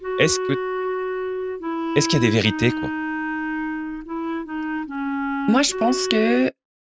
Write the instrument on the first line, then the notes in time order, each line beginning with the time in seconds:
clarinet
0.00 F#4
1.59 E4
2.40 D#4
4.05 E4
4.44 D#4
4.86 C#4
5.68 F#4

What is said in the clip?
Est-ce que est-ce qu'il y a des vérités quoi? Moi, je pense que...